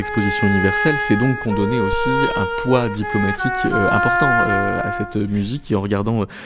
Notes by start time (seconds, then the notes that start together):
0.00 G#4
1.48 A#4
3.01 G#4
3.37 F#4
3.70 F4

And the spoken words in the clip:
exposition universelle, c'est donc qu'on donnait aussi un poids diplomatique important à cette musique. Et en regardant